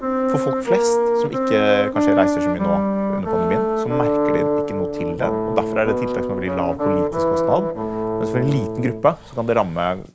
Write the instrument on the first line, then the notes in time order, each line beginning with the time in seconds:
bassoon
0.00 C4
0.65 A#3
1.31 C4
1.93 D4
2.57 G3
3.24 A3
3.87 D3
5.17 A2
5.82 B2
6.44 C#3
6.77 D3
7.11 E3
7.74 A2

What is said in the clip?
For folk flest, som ikke kanskje reiser så mye nå under pandemien, så merker de ikke noe til det. og Derfor er det tiltak som har veldig lav politisk kostnad. Mens for en liten gruppe så kan det ramme,